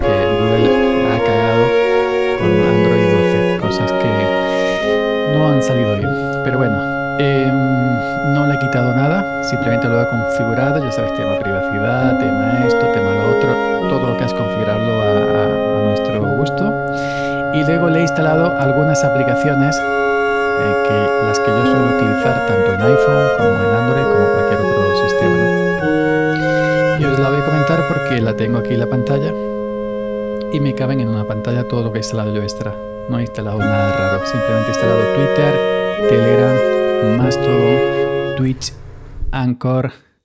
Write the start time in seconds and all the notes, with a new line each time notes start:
0.00 C#4 F4 G#4 C#5
0.62 C4
1.17 A#3 A#4
1.81 F#4
2.38 F3 G#4 B4
3.60 F#3 C#4 A#4 D#5
4.79 G#3 C4 G#4
6.00 C#3 C#4 F5
9.60 C#4
10.79 D#5
11.41 F5
12.00 C4
12.61 A#3 A#4
13.20 G#3
13.79 F#3 D#5
14.99 G#3 C4 G#4
16.18 C#3 C#4 F5
18.59 C#4
19.77 G#4 C#5
21.62 C4
22.20 A#3 A#4
22.79 A3 C5 D#5
23.38 A#3 A#4 C#5
24.02 G#3
24.59 F#3 G#4 G#5
25.19 F3
25.77 D#3 A#4 F#5
26.39 G#4 C5
27.00 C#3 C#5 F5
28.18 G#3 C5 D#5
33.58 C#4 C#5 F5
34.19 D#5
34.78 F#3 A#4
35.96 G#3 G#4
36.02 C5
36.59 F#4
37.18 C#3 F4 G#4 C#5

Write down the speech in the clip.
que Google la ha cagado con Android 12, cosas que no han salido bien. Pero bueno, em, no le he quitado nada, simplemente lo he configurado, ya sabes, tema privacidad, tema esto, tema lo otro, todo lo que es configurarlo a, nuestro gusto. Y luego le he instalado algunas aplicaciones eh, que las que yo suelo utilizar tanto en iPhone como en Android como cualquier otro sistema, ¿no? Y os la voy a comentar porque la tengo aquí en la pantalla y me caben en una pantalla todo lo que he instalado yo extra. No he instalado nada raro, simplemente he instalado Twitter, Telegram, Mastodon, Twitch, Anchor,